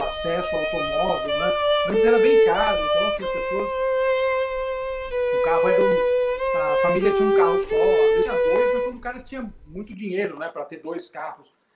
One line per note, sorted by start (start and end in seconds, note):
0.00 1.27 D#5
1.27 1.91 D5
1.92 2.54 A4
2.54 3.18 D5
3.20 5.10 C5
5.10 6.38 B4
6.38 7.00 C5
7.00 7.64 G4
7.69 8.28 A4
8.28 8.92 B4